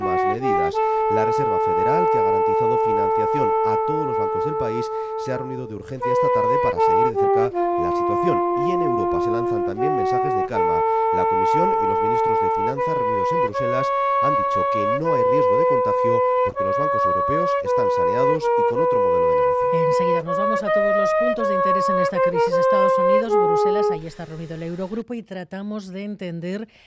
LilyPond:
\new Staff \with { instrumentName = "saxophone" } { \time 4/4 \tempo 4 = 80 fis'8 g'8 a'2.~ | a'1 | b'4 a'8 g'8 f'2~ | f'4 fis'4 a'2~ |
a'4 b'4 cis''2 | b'2 cis''4. b'8~ | b'8 ais'8 b'2 cis''8 dis''8~ | dis''8 cis''4 c''16 ais'16 c''4 gis'4 | }